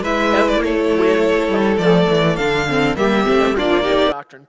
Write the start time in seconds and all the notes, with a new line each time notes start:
0.00 G#3 E4 B4 E5
0.48 D5
0.60 A3 A4 C#5
1.47 G3
1.78 F3 A3 D5
2.09 E3
2.36 D3 D4 F5
2.69 C4
2.96 G3 A#3 G4 E5
3.24 A3 C4
3.56 A#3 D4 F4 D5
3.82 D#4 G4